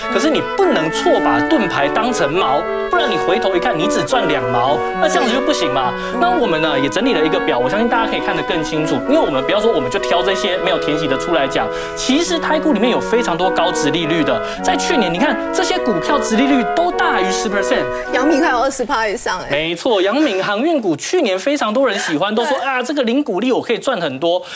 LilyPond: <<
  \new Staff \with { instrumentName = "flute" } { \time 4/4 \tempo 4 = 103 e''2 fis''2 | e''4 fis''4 d''4 e''4 | fis''4 d''4 cis''4 b'4 | fis''2. e''4~ |
e''4 dis''4 e''2~ | e''4 cis''2 b'4 | e''4 fis''4 e''4 dis''4 | f''4 fis''4 dis''4 b'4 | }
  \new Staff \with { instrumentName = "oboe" } { \time 4/4 cis''8 b'8 a'2~ a'8 b'8 | cis''2~ cis''8 b'8 ais'8 b'8 | cis''4. b'4 ais'8 b'4 | cis''4 b'2~ b'8 ais'8 |
b'1~ | b'2 ais'4 fis'4 | b'4 ais'4 gis'8 ais'8 b'4~ | b'4 cis''4 b'4 fis'4 | }
  \new Staff \with { instrumentName = "clarinet" } { \time 4/4 a'4 e'8 cis'8 d'8 e'8 fis'8 gis'8 | a'8 g'8 fis'2 g'4 | fis'2~ fis'8. e'16 dis'4 | cis'4 dis'8 e'8 fis'8 dis'8 e'8 fis'8 |
gis'4 fis'4 gis'2~ | gis'4 fis'4. e'8 dis'4 | gis'4 cis'8 dis'8 e'4 fis'4 | gis'4 fis'2 dis'4 | }
  \new Staff \with { instrumentName = "bassoon" } { \time 4/4 a8 b8 cis'8 a8 d'4 d4 | a4 ais4 b8 d'8 cis'8 b8 | ais8 fis8 b4 fis4 gis4 | ais4 b8 cis'8 dis'8 b8 cis'4 |
b2 e2~ | e4 fis2 b8 ais8 | gis4 fis4 cis'4 b8 a8 | gis4 ais4 b4 b,4 | }
>>